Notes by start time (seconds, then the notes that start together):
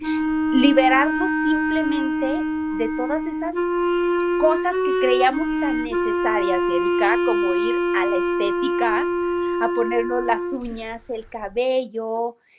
0.00 D#4
3.52 F4
4.68 F#4
5.29 D#4
5.89 F4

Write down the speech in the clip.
Liberarnos simplemente de todas esas cosas que creíamos tan necesarias, Erika, como ir a la estética, a ponernos las uñas, el cabello,